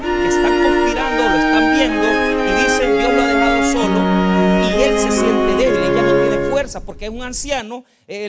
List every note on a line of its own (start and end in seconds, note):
0.00 0.95 D4
0.00 0.94 F4
0.00 1.88 A#4
0.00 0.97 A#5
0.94 2.81 D#4
0.94 1.89 D#4
0.94 1.88 G5
1.88 2.83 C4
1.88 3.76 G#4
1.88 2.34 G#5
2.38 2.81 G5
2.81 4.71 C#4
2.81 3.77 C#4
2.81 3.75 F5
3.76 4.71 F#3
3.76 4.70 A#4
3.76 5.64 D#5
4.71 5.65 G#3
4.71 5.65 C4
4.71 5.16 G#4
5.16 5.63 F#4
5.64 6.60 C#3
5.64 6.59 G#3
5.64 6.58 F4
5.64 6.59 C#5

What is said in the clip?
que están conspirando, lo están viendo y dicen Dios lo ha dejado solo y él se siente débil, él ya no tiene fuerza porque es un anciano, eh,